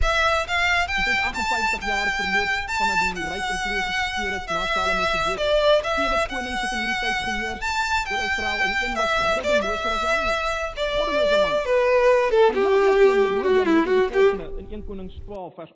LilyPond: \new Staff \with { instrumentName = "violin" } { \time 4/4 \tempo 4 = 134 e''4 f''4 g''4 a''4 | g''2 a''4 fis''4~ | fis''2 e''2 | d''4 e''4 fis''2~ |
fis''4 a''4 g''2 | e''4 d''8 e''2~ e''8 | d''2 b'4. a'8 | g'2 fis'8 e'8 fis'8 g'8 | }